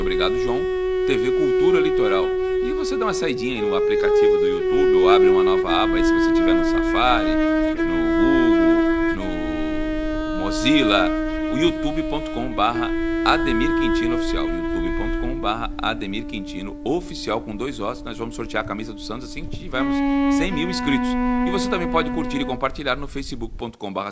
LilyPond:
\new Staff \with { instrumentName = "viola" } { \time 4/4 \tempo 4 = 85 fis'1~ | fis'4 gis'4. fis'4. | e'2 dis'4 e'4~ | e'4 dis'2.~ |
dis'2 e'2~ | e'2 d'2~ | d'1 | cis'4 b2. | }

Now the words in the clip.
obrigado, João. TV Cultura Litoral. E você dá uma saidinha aí no aplicativo do YouTube ou abre uma nova aba aí se você estiver no Safari, no Google, no Mozilla, o youtube.com.br Ademir Quintino Oficial, youtube.com.br Ademir Quintino Oficial com dois ossos. Nós vamos sortear a camisa do Santos assim que tivermos 100 mil inscritos. E você também pode curtir e compartilhar no facebook.com.br